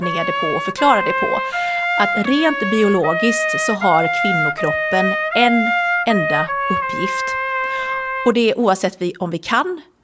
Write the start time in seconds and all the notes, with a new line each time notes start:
0.01 C#5
0.77 C5
1.52 F5
2.24 C#5
3.02 D#5
3.80 F5
4.56 D#5
5.30 F5
6.08 D#5
6.47 C#5
6.81 C5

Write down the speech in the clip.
ner det på och förklara det på. Att rent biologiskt så har kvinnokroppen en enda uppgift. Och det är oavsett om vi kan